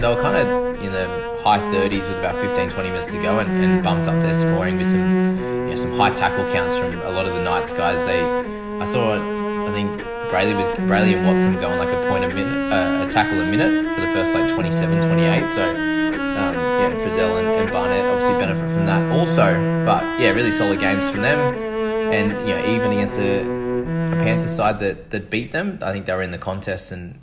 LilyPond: \new Staff \with { instrumentName = "cello" } { \time 4/4 \tempo 4 = 78 b4 ais4 gis8 ais8 b8 ais8 | gis8 fis8 e4 fis4 b,4 | b4 ais4 b4 gis4~ | gis4 ais4 fis4 b4 |
cis'4 dis'4 e'4 e4 | e'8 dis'8 cis'8 b8 a4 b4 | e2 e'8 dis'8 cis'8 b8 | a4 b4 b,4 e4 | }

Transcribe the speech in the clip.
They were kind of in the high 30s with about 15, 20 minutes to go, and, and bumped up their scoring with some you know some high tackle counts from a lot of the Knights guys. They I saw I think Brailey was Brailey and Watson going like a point a minute, uh, a tackle a minute for the first like 27, 28. So um, yeah, Frizell and, and Barnett obviously benefit from that also. But yeah, really solid games from them, and you know even against a a Panther side that that beat them, I think they were in the contest and